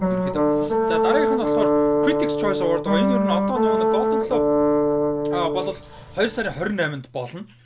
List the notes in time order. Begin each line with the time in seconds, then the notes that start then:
0.00 F#3
0.32 D3
0.69 A3
1.40 D3
2.84 G3
3.53 A3
4.29 D3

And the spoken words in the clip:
Ерөнхийдөө. За дараагийнх нь болохоор Critics Choice Award байгаа. Энэ ер нь одоо нэг Golden Globe а бол 2 сарын 28-нд болно.